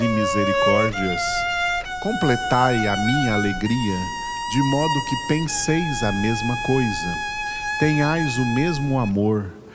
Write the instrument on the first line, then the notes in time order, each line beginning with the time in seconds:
violin
0.00 C#5
0.92 F5
1.85 F#5
3.64 A#5
5.47 G#5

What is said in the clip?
e misericórdias, completai a minha alegria, de modo que penseis a mesma coisa, tenhais o mesmo amor,